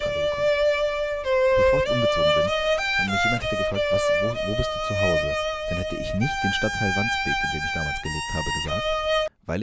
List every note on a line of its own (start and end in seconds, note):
0.00 1.23 D5
1.24 1.85 C5
1.85 2.47 D5
2.47 2.78 D#5
2.78 3.08 G5
3.08 3.39 F5
3.41 3.72 D#5
3.74 4.34 D5
4.34 6.19 D#5
6.19 8.04 G5
8.04 8.66 A#5
8.68 9.28 D#5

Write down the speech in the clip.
gerade gekommen. Bevor ich umgezogen bin, wenn mich jemand hätte gefragt, was, wo, wo bist du zu Hause, dann hätte ich nicht den Stadtteil Wandsbek, in dem ich damals gelebt habe, gesagt, weil